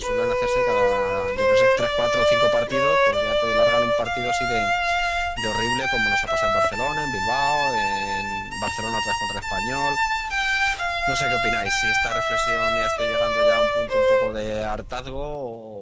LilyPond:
\new Staff \with { instrumentName = "violin" } { \time 4/4 \tempo 4 = 134 b'2. c''4 | d''2 cis''4 d''4~ | d''4 f''2. | ais''4 g''4 e''4 a''4~ |
a''2. ais''4~ | ais''4 a''2 g''4 | f''2 g''4 e''4~ | e''4 d''2 c''4 | }